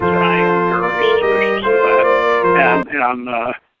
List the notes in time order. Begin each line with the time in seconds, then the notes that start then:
0.00 F3 F4 A4 C5
0.80 A#3 A#4 D5
1.00 A3
1.20 G3 G4 D#5
1.62 A3 F4 C5
2.02 A#3 D5
2.23 A#4
2.42 F3 C5
2.61 D#4 A4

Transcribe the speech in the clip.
I am very suspicious of that, and and uh,